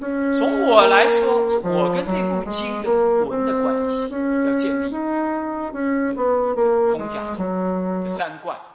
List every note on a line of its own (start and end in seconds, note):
0.00 0.78 C#4
0.78 1.60 A#3
1.63 2.04 F3
2.06 2.44 F#3
2.44 2.84 G#3
2.84 3.25 A#3
3.29 4.09 C4
4.09 4.91 C#4
4.91 5.73 D#4
5.73 6.14 C#4
6.16 6.55 B3
6.55 6.96 A#3
6.98 7.37 G#3
7.37 8.19 F#3